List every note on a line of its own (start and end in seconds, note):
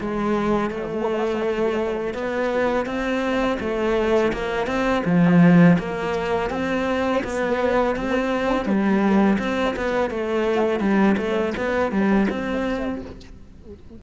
0.00 0.70 G#3
0.70 2.14 A3
2.14 2.86 B3
2.86 3.58 C4
3.59 4.32 A3
4.32 4.66 A#3
4.66 5.02 C4
5.05 5.77 F3
5.78 6.50 A#3
6.50 7.22 C4
7.24 7.96 B3
7.96 8.65 C4
8.65 9.37 G3
9.38 9.75 C4
9.76 10.10 B3
10.10 10.79 A3
10.79 11.16 G3
11.17 11.53 A3
11.57 11.91 B3
11.91 12.27 G3
12.29 13.01 C4